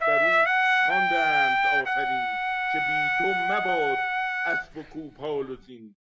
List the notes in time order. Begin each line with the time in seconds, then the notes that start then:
0.00 E5
0.46 F#5
0.91 G5
1.85 F#5